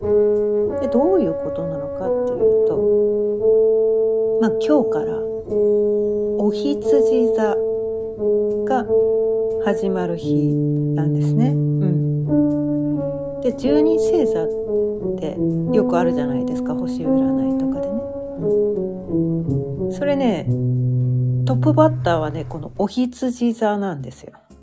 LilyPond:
\new Staff \with { instrumentName = "tuba" } { \time 4/4 \tempo 4 = 88 gis4 cis'2 b8 a8 | gis4 a2. | gis2 a2 | gis4 a2 d4~ |
d2 d'4 cis'4 | a4. gis8 fis8 e8 b4~ | b4 c'4 cis'4 gis8 fis8 | e8 cis8 fis4 b,2 | }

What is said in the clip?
でどういうことなのかっていうとまあ今日からお羊座が始まる日なんですね。うん、で十二星座ってよくあるじゃないですか星占いとかでね。うん、それねトップバッターはねこのお羊座なんですよ。